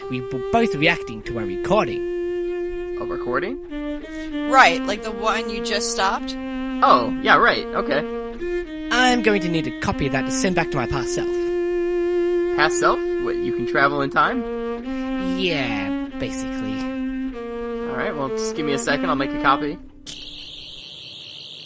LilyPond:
\new Staff \with { instrumentName = "viola" } { \time 4/4 \tempo 4 = 97 g'2 f'2~ | f'2 d'8 dis'8 d'8 c'8 | ais2 c'2 | ais4. f'8 dis'2 |
c'4 f'2.~ | f'2. ais4 | c'4 cis'4 c'2 | ais4. a8 ais8 c'8 d'4 | }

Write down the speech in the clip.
We were both reacting to a recording. A recording? Right, like the one you just stopped? Oh, yeah, right. Okay. I'm going to need a copy of that to send back to my past self. Past self? What, you can travel in time? Yeah, basically. Alright, well, just give me a second. I'll make a copy.